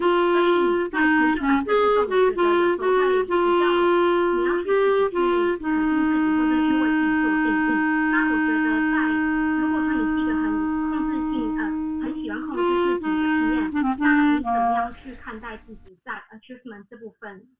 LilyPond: \new Staff \with { instrumentName = "clarinet" } { \time 4/4 \tempo 4 = 129 f'2 dis'4 cis'8 gis'8~ | gis'8 fis'8 f'4 fis'4 f'4~ | f'2 g'4 f'4 | dis'1~ |
dis'1~ | dis'1~ | dis'2. f'4 | dis'4. d'16 c'16 d'4 ais4 | }